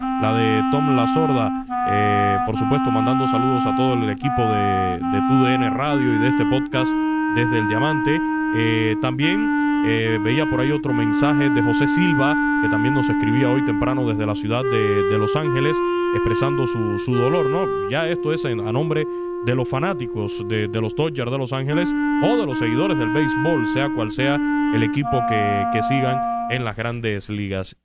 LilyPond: \new Staff \with { instrumentName = "clarinet" } { \time 4/4 \tempo 4 = 72 c'2 b4 c'4~ | c'4 b4 c'4 d'4 | dis'2. d'4 | dis'4 d'2.~ |
d'4. g'4 f'4.~ | f'8 g'4 f'2~ f'8~ | f'2 d'4 dis'4~ | dis'4 d'4 ais2 | }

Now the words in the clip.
la de Tom La Sorda. Eh, por supuesto, mandando saludos a todo el equipo de, de TUDN Radio y de este podcast desde el Diamante. Eh, también eh, veía por ahí otro mensaje de José Silva, que también nos escribía hoy temprano desde la ciudad de, Los Ángeles, expresando su, su, dolor, ¿no? Ya esto es a nombre de los fanáticos de, los Dodgers de Los Ángeles o de los seguidores del béisbol, sea cual sea el equipo que, que sigan en las grandes ligas.